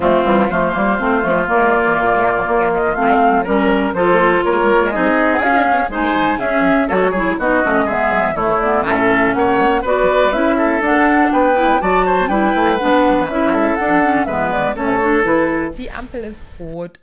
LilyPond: <<
  \new Staff \with { instrumentName = "flute" } { \time 4/4 \tempo 4 = 122 f'4 c''2 d''4~ | d''4. dis''8 f''4 ais'4 | c''4 cis''4 dis''4 f''4 | gis''4 e''4 cis''4 dis''4 |
e''4 cis''8 d''8 e''4 fis''4 | d''4 e''4 fis''4 g''4 | a''4 g''4 fis''4 e''4 | fis''4 e''8 d''8 cis''4 b'4 | }
  \new Staff \with { instrumentName = "oboe" } { \time 4/4 c'4 f'2.~ | f'2. ais'4 | a'4 ais'4 gis'2 | c''4 gis'4 a'8 gis'8 fis'4 |
gis'4 e'4 a'4 cis''4 | b'4. a'4. b'4 | d''8 c''8 b'2~ b'8 a'8~ | a'4 b'4 a'2 | }
  \new Staff \with { instrumentName = "clarinet" } { \time 4/4 a8 g8 a8 ais8 c'8 a8 ais4~ | ais2 c'4 cis'4 | f'2 dis'4 cis'4 | dis'4 cis'4 fis'8 e'8 dis'8 cis'8 |
b4 a8 b8 cis'2 | fis'4 e'4 d'4. e'8 | fis'4 e'4 d'4 e'4 | d'8 cis'8 b4 cis'8 d'8 e'4 | }
  \new Staff \with { instrumentName = "bassoon" } { \time 4/4 f8 e8 f8 g8 a8 f8 ais4 | ais,4 ais4 a4 g4 | f4 ais4 c'4 cis'4 | gis4 cis'4 fis4 b8 a8 |
gis4 a4 a,4 ais4 | b4 cis'4 d'4 b4 | fis4 g8 a8 b4 cis'4 | d'4 gis4 a4 e4 | }
>>